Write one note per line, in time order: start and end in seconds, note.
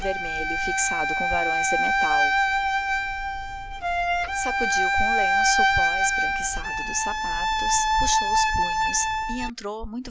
0.00 3.80 G5
3.80 4.27 F5
4.27 6.63 G5
6.63 9.49 A5